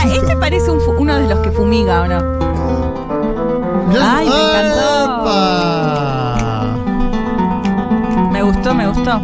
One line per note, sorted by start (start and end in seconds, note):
0.00 0.49 C4
0.49 1.01 A#3
1.04 1.53 A3
1.53 2.03 A#3
2.03 2.55 C4
2.55 3.07 C3
3.08 3.33 D3
3.34 3.60 E3
3.60 3.86 F3
3.86 4.10 G3
4.10 4.62 A3
4.66 5.15 A2
5.15 6.70 D3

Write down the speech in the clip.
Para, este parece un uno de los que fumiga, ¿o no? Mirá- Ay, me encantó. ¡Epa! Me gustó, me gustó.